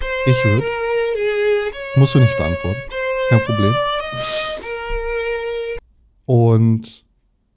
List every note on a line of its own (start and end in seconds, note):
0.01 0.58 C5
0.58 1.14 A#4
1.14 1.72 G#4
1.72 2.87 C#5
2.90 3.46 C5
3.46 4.00 D5
4.00 4.57 D#5
4.62 5.77 A#4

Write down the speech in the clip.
ich würde. Musst du nicht beantworten. Kein Problem. Und